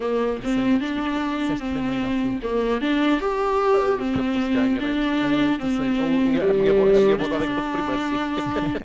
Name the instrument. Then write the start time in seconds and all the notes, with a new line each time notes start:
viola
0.00 A#3
0.43 C4
0.80 D4
1.59 C4
2.43 A#3
2.81 D4
3.20 G4
3.98 C4
4.80 D4
5.59 C4
6.41 G3
7.19 D4